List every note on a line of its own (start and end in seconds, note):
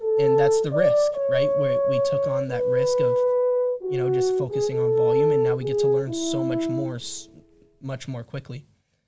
0.00 0.67 A4
0.70 1.13 D5
1.13 2.47 C#5
2.49 3.80 B4
3.80 4.47 F#4
4.49 4.70 G#4
4.70 5.60 A4
5.60 6.05 G#4
6.07 6.96 E4